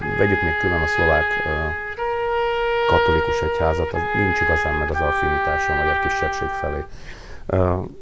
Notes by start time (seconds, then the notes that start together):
0.00 G#4
1.97 A#4
3.93 G#4
4.93 G4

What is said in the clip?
vegyük még külön a szlovák katolikus egyházat, az nincs igazán meg az affinitása a magyar kisebbség felé.